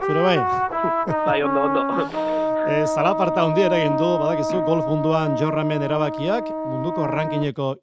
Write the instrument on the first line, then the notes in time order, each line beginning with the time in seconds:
trombone
0.00 G4
0.34 F#4
0.71 E4
1.07 D#4
1.40 C#4
2.11 D#4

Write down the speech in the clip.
zure bai? bai, ondo, ondo. E, zalaparta ondi ere egin du, badakizu, golf munduan jorramen erabakiak, munduko rankingeko